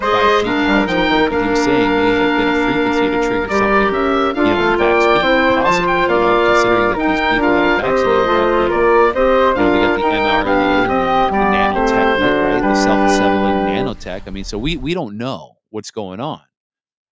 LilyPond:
<<
  \new Staff \with { instrumentName = "oboe" } { \time 4/4 \tempo 4 = 138 dis''4 f''4 g''4 f''4~ | f''1 | d''4 e''4 f''4 g''4~ | g''4 a''8 g''8 f''2 |
g''4 f''4 dis''2 | d''4 dis''4 f''4 g''4 | f''4 dis''4 d''4 c''4~ | c''4 b'2. | }
  \new Staff \with { instrumentName = "flute" } { \time 4/4 c''4 ais'2.~ | ais'1~ | ais'2 a'4 d''4 | c''2 d''2 |
ais'2 c''2 | ais'4 c''4 ais'2 | g'1 | fis'4 g'2. | }
  \new Staff \with { instrumentName = "clarinet" } { \time 4/4 gis'4 d'4 dis'4 d'4~ | d'1 | g'2 f'2 | e'4 f'2. |
dis'4 f'4 g'4 f'4~ | f'4 g'4 f'4 dis'4 | d'4 c'4 b4 c'4 | d'1 | }
  \new Staff \with { instrumentName = "bassoon" } { \time 4/4 gis4. g8 f8 dis8 ais4~ | ais1 | g4 cis'4 d'8 a8 ais4 | c'4 f4 ais2 |
dis'4 d'4 c'8 ais8 a4 | ais4 c'4 d'4 dis'4 | b4 c'4 g4 a4 | d4 g2. | }
>>